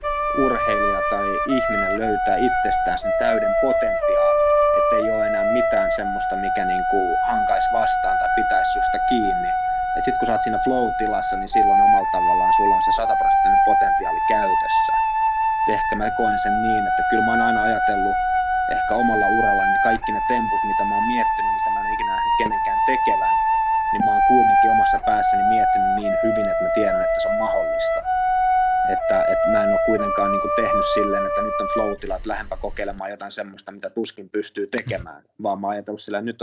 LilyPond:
\new Staff \with { instrumentName = "flute" } { \time 4/4 \tempo 4 = 60 d''4. e''8 fis''4 e''4 | d''4 e''4 fis''2~ | fis''2.~ fis''8 g''8 | a''4 g''4 a''2 |
fis''2. g''4 | a''2 ais''8 a''4. | g''4 fis''4 e''2 | fis''4 e''4 d''2 | }